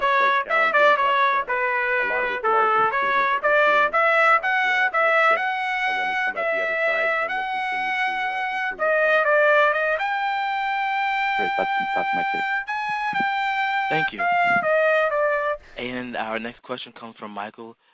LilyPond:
\new Staff \with { instrumentName = "trumpet" } { \time 4/4 \tempo 4 = 123 cis''4 e''8 d''8 cis''4 b'4~ | b'4 a'4 cis''4 d''4 | e''4 fis''4 e''4 fis''4~ | fis''4 e''2 fis''4~ |
fis''2 dis''4 d''4 | dis''8 g''2.~ g''8~ | g''2 gis''4 g''4~ | g''4 f''4 dis''4 d''4 | }